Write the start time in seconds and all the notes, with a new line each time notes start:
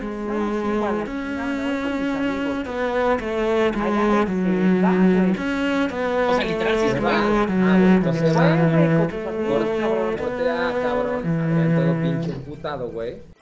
0.00 G#3
1.06 C#4
2.65 B3
3.19 A3
3.74 G#3
4.27 F#3
5.37 C#4
5.89 B3
6.41 A3
6.98 G#3
7.48 F#3
8.02 E3
9.10 A3
10.18 B3
11.23 E3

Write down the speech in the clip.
No, sí, güey, a la chingada, me voy con mis amigos, güey. Agarra y se va, güey. O sea, literal sí se, fue, güey. Ajá, güey. Entonces se fue, güey, con sus amigos, cabrón. Corte A, cabrón. Adrián todo pinche emputado, güey.